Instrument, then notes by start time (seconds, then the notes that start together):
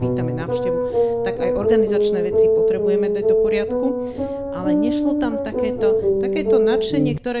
tuba
0.00 B2
0.48 B3
0.92 A#3
1.38 B3
1.63 A3
1.85 G#3
2.32 A3
2.77 G#3
3.22 A3
3.68 B3
4.17 C#4
4.63 D4
5.29 C#4
5.54 B3
5.78 A3
6.01 G3
6.44 A3
6.90 D3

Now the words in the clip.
vítame návštevu, tak aj organizačné veci potrebujeme dať do poriadku ale nešlo tam takéto, takéto nadšenie, ktoré